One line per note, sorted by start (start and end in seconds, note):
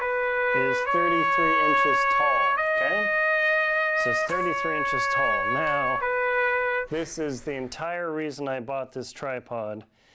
0.00 0.86 B4
0.86 2.56 C#5
2.56 4.28 D#5
4.29 6.01 C#5
6.01 6.86 B4